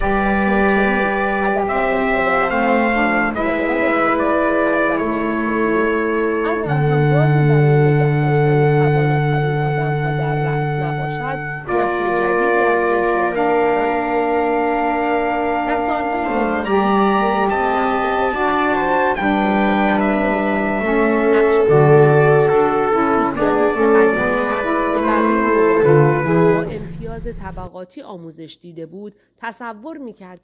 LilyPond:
<<
  \new Staff \with { instrumentName = "trumpet" } { \time 4/4 \tempo 4 = 72 d''2 e''4 f''4 | e''4 d''4 cis''2 | fis''1~ | fis''2 d''2 |
f''1 | ais''4 a''2 g''4 | e''2 d''4 a'4 | d''2 c''4 b'4 | }
  \new Staff \with { instrumentName = "viola" } { \time 4/4 b'2 c''2 | b'2 a'2~ | a'1~ | a'2 ais'2~ |
ais'2.~ ais'8 c''8 | d''4 dis''4 d''8 c''8 b'4~ | b'4 a'2. | gis'8 a'8 b'4. a'4 gis'8 | }
  \new Staff \with { instrumentName = "saxophone" } { \time 4/4 g'2. c'8 d'8 | e'1 | d'1~ | d'2 f'2 |
d'1 | g'2 fis'4 d'4~ | d'4 cis'4 fis'4. e'8 | d'8 cis'8 b8 e'4. f'8 e'8 | }
  \new Staff \with { instrumentName = "double bass" } { \time 4/4 g2 c'4 a4 | gis2 a2 | d1~ | d2 ais2~ |
ais2.~ ais8 a8 | g4 c'4 d'4 g4~ | g4 a4 d4 d'8 cis'8 | b8 a8 gis4 a4 d8 e8 | }
>>